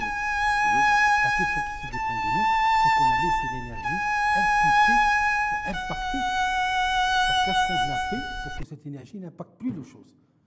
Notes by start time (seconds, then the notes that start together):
0.00 G#5
1.92 A5
3.83 G#5
5.73 F#5